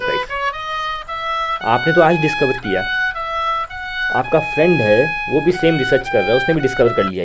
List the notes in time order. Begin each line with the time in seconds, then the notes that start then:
0.00 B4
0.29 C#5
0.52 D#5
1.07 E5
1.59 F#5
2.08 G#5
2.63 F#5
3.14 E5
3.69 F#5
4.23 G#5
5.53 F#5
6.04 G5
6.58 F#5
6.84 E5